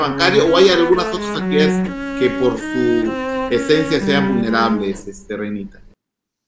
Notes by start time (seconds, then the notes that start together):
0.00 C#3
0.47 C#4
0.69 B3
0.94 A3
1.16 G#3
1.38 F#3
1.87 C#4
2.59 D#4
3.06 C4
3.52 C#4
3.99 G3
4.44 G#3